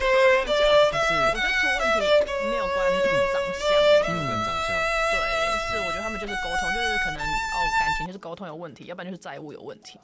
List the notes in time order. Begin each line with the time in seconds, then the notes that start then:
0.00 C5
0.46 D5
0.92 E5
1.35 F#5
1.79 E5
2.00 D5
2.27 C#5
3.59 D5
4.02 E5
6.27 F#5
7.18 A5